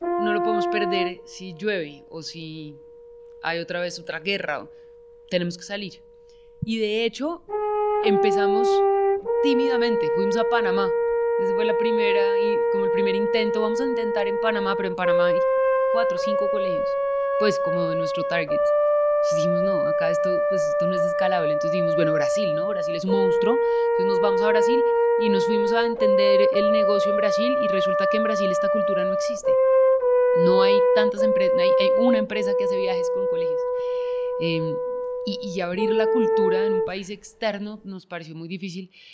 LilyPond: \new Staff \with { instrumentName = "horn" } { \time 4/4 \tempo 4 = 52 f'4 ais'2.~ | ais'2~ ais'8 gis'8 g'4 | ais'1~ | ais'4 c''4 cis''2 |
d''1 | ais'2~ ais'8 c''8 d''4~ | d''4. c''8 b'4 c''4 | b'2. a'4 | }